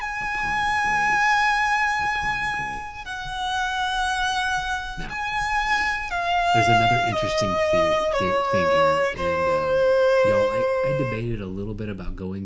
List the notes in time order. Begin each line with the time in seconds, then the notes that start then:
0.00 G#5
3.05 F#5
5.09 G#5
6.10 F5
7.12 D#5
8.13 C#5
9.17 C5